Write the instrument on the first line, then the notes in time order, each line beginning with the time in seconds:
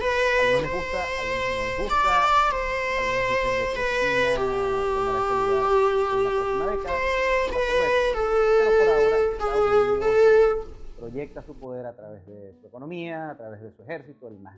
viola
0.00 B4
0.63 C5
1.89 D5
2.51 C5
3.76 B4
4.36 G4
6.88 C5
7.51 B4
8.13 A4
9.39 G#4
10.01 A4